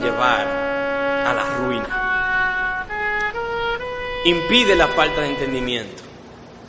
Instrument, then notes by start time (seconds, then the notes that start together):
oboe
0.00 C#4
1.88 F#4
2.88 G#4
3.33 A#4
3.78 B4